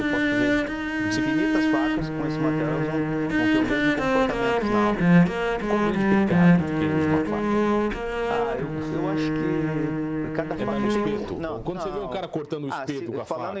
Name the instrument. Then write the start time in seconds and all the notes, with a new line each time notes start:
cello
0.00 D4
0.67 D#4
1.99 D#3
3.30 D#4
3.68 D4
3.98 C4
4.29 A#3
4.61 G#3
4.99 F3
5.27 A#3
5.61 G#3
5.95 G3
6.30 F3
6.59 D#3
7.25 G#3
7.93 A#3
8.60 D#3
10.58 G#3